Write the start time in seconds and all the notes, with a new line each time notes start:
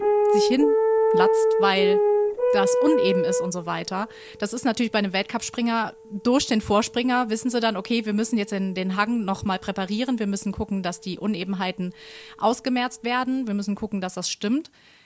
0.00 G#4
0.58 A4
1.75 G#4
2.37 B4
3.54 A4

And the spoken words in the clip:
sich hinlatzt, weil das uneben ist und so weiter. Das ist natürlich bei einem Weltcupspringer durch den Vorspringer wissen sie dann, okay, wir müssen jetzt den, den Hang nochmal präparieren. Wir müssen gucken, dass die Unebenheiten ausgemerzt werden. Wir müssen gucken, dass das stimmt.